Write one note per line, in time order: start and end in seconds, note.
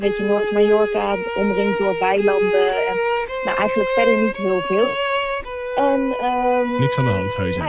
0.00 1.07 G#4
1.07 2.16 A#4
2.18 2.71 G#4
2.71 3.26 A#4
3.27 4.33 C5
4.33 5.42 C#5
5.44 7.62 B4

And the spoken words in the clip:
beetje Noord-Mallorca, omringd door weilanden en nou, eigenlijk verder niet heel veel. En, ehm, Niks aan de hand, zou je nou